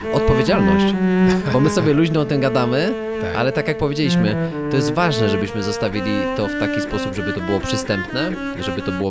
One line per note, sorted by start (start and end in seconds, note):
0.02 0.47 A3
0.47 0.93 G3
0.93 1.40 F#3
1.40 1.88 G#3
1.91 4.03 A3
4.03 4.27 F3
4.31 4.50 E3
4.50 4.98 D3
4.99 5.45 A3
5.45 5.93 A#3
5.94 6.41 C4
6.41 6.89 D4
6.89 7.13 C4
7.17 7.38 D4
7.38 7.61 E4
7.61 7.85 C4
7.87 8.09 F4
8.09 8.32 D#4
8.34 8.57 C#4
8.59 8.80 C4
8.80 9.03 C#4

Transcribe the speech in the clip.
odpowiedzialność. Bo my sobie luźno o tym gadamy, Tak. ale tak jak powiedzieliśmy, to jest ważne, żebyśmy zostawili to w taki sposób, żeby to było przystępne, żeby to było